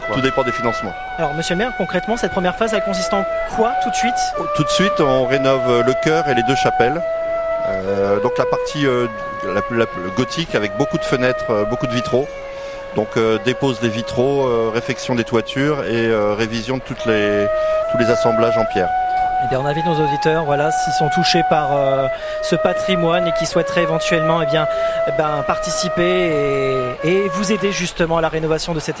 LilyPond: \new Staff \with { instrumentName = "flute" } { \time 4/4 \tempo 4 = 69 e''4 fis''2 e''4 | fis''4 d''4 e''4 fis''4 | e''4 b'4 cis''2 | dis''2 cis''2~ |
cis''2.~ cis''8 dis''8~ | dis''8 e''4 fis''4 gis''4 fis''8~ | fis''4 e''8 dis''4 e''8 cis''8 dis''8 | e''4 dis''2 cis''4 | }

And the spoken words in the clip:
Quoi. Tout dépend des financements. Alors, monsieur le maire, concrètement, cette première phase, elle consiste en quoi tout de suite? Tout de suite, on rénove le chœur et les deux chapelles. Euh, donc la partie euh, la, la, gothique avec beaucoup de fenêtres, euh, beaucoup de vitraux. Donc dépose des vitraux, réfection des toitures et révision de toutes les, tous les assemblages en pierre. Eh bien, on invite nos auditeurs, voilà, s'ils sont touchés par euh, ce patrimoine et qui souhaiteraient éventuellement, eh bien, eh ben, participer et, et, vous aider justement à la rénovation de cette